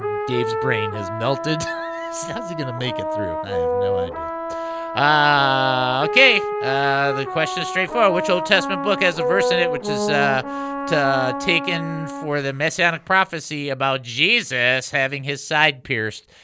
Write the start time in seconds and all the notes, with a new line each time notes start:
0.00 G#4
0.31 A4
0.93 E4
2.86 D#4
3.47 B3
4.12 E4
5.37 D#4
6.00 G#4
7.25 F#4
7.90 D#4
8.51 C#4
9.17 B3
9.80 G#3
10.41 C#4